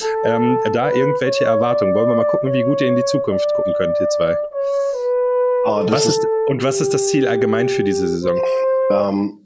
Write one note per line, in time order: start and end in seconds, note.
0.00 0.80 A4
0.80 1.21 B4
1.23 1.63 C#5
1.63 2.44 D5
2.44 3.27 C#5
3.29 4.52 D5
4.52 4.93 C#5
4.93 5.73 B4
5.73 6.56 A4
6.58 8.22 G4
8.22 9.04 C5